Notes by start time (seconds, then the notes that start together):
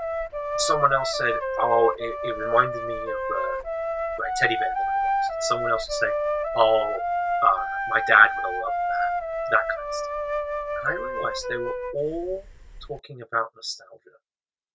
0.00 E5
0.32 D5
0.88 E5
1.13 D5
1.40 C5
1.99 D5
3.06 C5
3.63 E5
4.21 F#5
4.74 G5
5.29 E5
5.88 D5
6.43 E5
6.97 F5
7.54 G5
8.65 F5
9.20 E5
9.76 D5
10.85 C5
11.41 B4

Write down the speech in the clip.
Someone else said, "Oh, it, it reminded me of uh, my teddy bear that I lost." Someone else would say, "Oh, uh, my dad would have loved that." That kind of stuff. And I realized they were all talking about nostalgia,